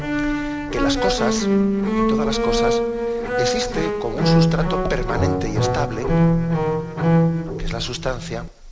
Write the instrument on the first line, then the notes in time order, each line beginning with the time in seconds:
double bass
0.00 D4
0.74 C#4
0.95 B3
1.18 A3
1.38 G3
1.85 A3
2.32 A#3
3.25 B3
3.73 G#3
4.21 E3
4.64 F#3
5.16 F#2
5.56 B2
6.08 E3
6.53 D#3
7.01 E3